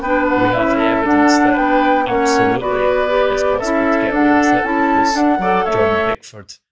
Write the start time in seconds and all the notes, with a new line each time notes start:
0.00 B3 D4 B4 G5
0.28 F#5
0.52 C#4 E4 E5
0.78 A4
1.04 D4 F#5
1.52 B3 B4 G5
2.06 A#3 C#4 C#5 F#5
2.58 B3 F#4 B4 D5
3.08 G4
3.58 C#4 E4 A4 E5
4.10 D4 F#5
4.63 C#4 E4 A5
5.11 D4 F#5
5.38 F#3 A4 D5
5.64 A3 C#5 E5